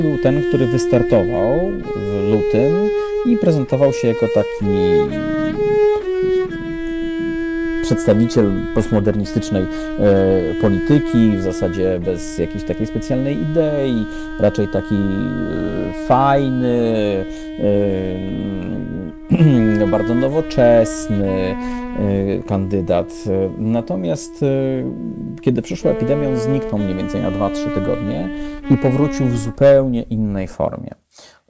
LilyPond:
\new Staff \with { instrumentName = "viola" } { \time 4/4 \tempo 4 = 65 f'2 gis'2 | ais'4 gis'8 dis'8 gis'8 fis'8 e'4~ | e'2 dis'4 e'4~ | e'4 dis'2.~ |
dis'1~ | dis'4 e'4 dis'4 b4 | e'1 | a4 d'2 cis'4 | }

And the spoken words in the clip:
był ten, który wystartował w lutym i prezentował się jako taki przedstawiciel postmodernistycznej e, polityki, w zasadzie bez jakiejś takiej specjalnej idei, raczej taki e, fajny, e, bardzo nowoczesny kandydat. Natomiast kiedy przyszła epidemia, on zniknął mniej więcej na 2-3 tygodnie i powrócił w zupełnie innej formie.